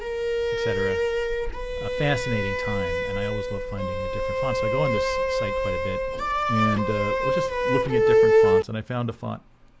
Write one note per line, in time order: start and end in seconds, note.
0.00 1.50 A#4
1.53 3.77 B4
3.77 6.19 C5
6.19 6.75 D5
6.77 7.49 C5
7.49 7.86 B4
7.89 8.62 A4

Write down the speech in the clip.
etc. A fascinating time, and I always love finding a different font. So I go on this site quite a bit, and uh, I was just looking at different fonts, and I found a font